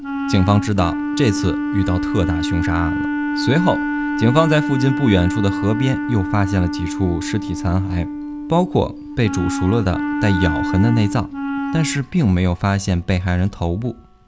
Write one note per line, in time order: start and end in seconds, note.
0.00 0.71 C#4
0.72 9.19 D4
9.20 9.89 C#4
9.89 11.29 D4
11.29 11.99 C#4